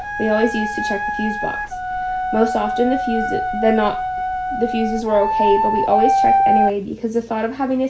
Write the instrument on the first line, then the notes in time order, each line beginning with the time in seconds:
flute
0.00 G#5
1.69 F#5
5.03 A5
5.86 G5